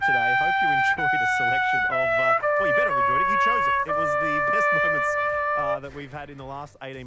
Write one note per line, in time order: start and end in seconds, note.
0.00 0.97 G5
0.97 1.91 F#5
1.91 2.39 E5
2.41 2.89 D5
2.89 3.85 C#5
3.88 5.81 D5